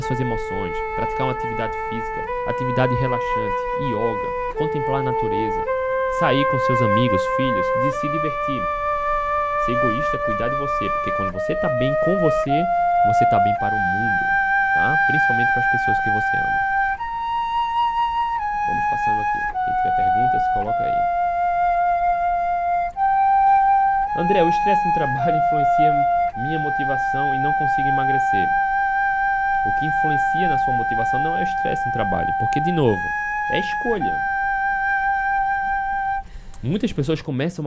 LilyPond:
\new Staff \with { instrumentName = "flute" } { \time 4/4 \tempo 4 = 53 a'2 b'2 | a'4 c''2 d''4~ | d''2 dis''4 f''4 | g''2. ais''4~ |
ais''16 gis''4 fis''4 f''4.~ f''16~ | f''16 g''4 gis''4 f''4 g''8.~ | g''1~ | g''4 gis''4 g''2 | }